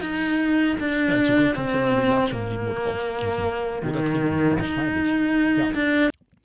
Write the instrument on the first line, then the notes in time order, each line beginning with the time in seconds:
cello
0.00 D#4
0.79 D4
1.54 C4
2.31 A#3
3.82 D#3
4.59 D#4
5.74 D4